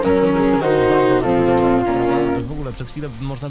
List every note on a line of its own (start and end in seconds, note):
0.00 0.61 F#3
0.00 0.61 C#4
0.00 0.31 A#4
0.00 0.62 A#4
0.35 0.60 G#4
0.60 1.22 D#3
0.60 1.23 D#4
0.60 1.21 F#4
0.60 1.21 C5
1.21 1.84 F3
1.21 1.84 C4
1.21 2.43 F4
1.21 1.81 A4
1.84 2.45 A#2
1.84 2.45 C#4
1.84 2.45 A#4